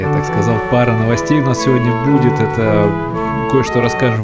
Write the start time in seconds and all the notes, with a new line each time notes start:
0.00 D3 F#4 A4 D5
0.27 E3
0.51 F#3
1.02 G#3 E4 B4
1.55 A3 C#5
1.81 A4
2.06 D3 F#4 B4
2.60 E3 E4 G#4
3.12 A3 A4 C#5
3.65 G#3 F#4 D#5
3.92 F#3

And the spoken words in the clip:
я так сказал, пара новостей у нас сегодня будет. Это кое-что расскажем